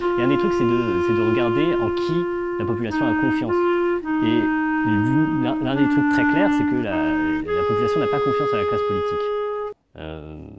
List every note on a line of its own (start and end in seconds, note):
0.00 2.85 F4
2.88 3.45 D#4
3.45 4.01 F4
4.01 5.71 D#4
5.71 6.85 D4
6.87 7.44 D#4
7.44 9.72 G#4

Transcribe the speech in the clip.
Et un des trucs, c'est de, c'est de regarder en qui la population a confiance. Et L'un des trucs très clairs, c'est que la, population n'a pas confiance à la classe politique. Euh,